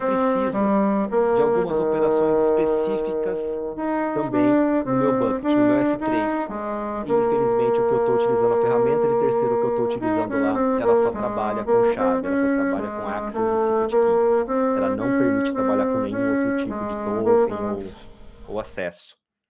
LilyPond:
\new Staff \with { instrumentName = "bassoon" } { \time 4/4 \tempo 4 = 108 c'4 g4 ais4 dis4~ | dis2~ dis8. dis'4 d'16~ | d'8. c'4 d'4 dis'4 gis16~ | gis8. ais2.~ ais16~ |
ais2 dis'8 cis'8 c'8 ais8 | gis4 ais8 c'8 cis'4 gis4 | a4 ais4 c'4 cis'4 | c'4 cis'4 gis4 ais8 gis8 | }